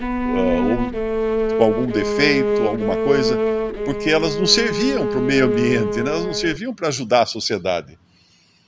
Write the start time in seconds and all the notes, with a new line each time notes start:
0.00 B3
0.93 A3
1.89 G#3
2.78 A3
3.75 G#3